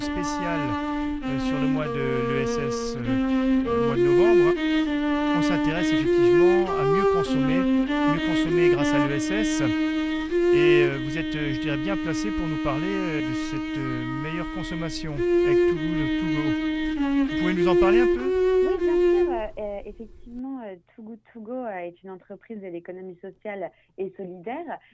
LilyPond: \new Staff \with { instrumentName = "viola" } { \time 4/4 \tempo 4 = 99 d'2 c'4 ais4~ | ais4 c'4 ais8 f'4 dis'8 | d'4. dis'8 f'4 g'4 | c'4 d'8 dis'8 f'8 d'8 dis'4~ |
dis'4 f'4 dis'2~ | dis'1~ | dis'4 f'4 dis'2 | cis'8 dis'8 f'4 fis'4 f'4 | }